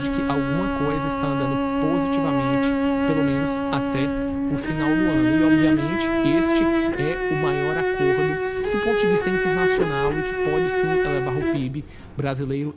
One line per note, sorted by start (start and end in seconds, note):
0.00 4.62 C#4
4.64 5.77 D#4
5.77 6.92 E4
6.94 8.64 F#4
8.64 9.20 G#4
9.20 9.78 F#4
9.82 10.11 G#4
10.11 11.41 F#4
11.41 11.55 E4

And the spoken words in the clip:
de que alguma coisa está andando positivamente, pelo menos até o final do ano. E, obviamente, este é o maior acordo do ponto de vista internacional e que pode sim elevar o PIB brasileiro